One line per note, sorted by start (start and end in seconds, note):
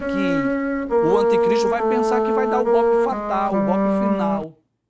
0.00 0.87 C#4
0.89 1.76 A#3
1.76 2.64 A3
2.64 3.08 A#3
3.10 3.51 G#3
3.51 4.39 G3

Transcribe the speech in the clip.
que o anticristo vai pensar que vai dar o golpe fatal, o golpe final,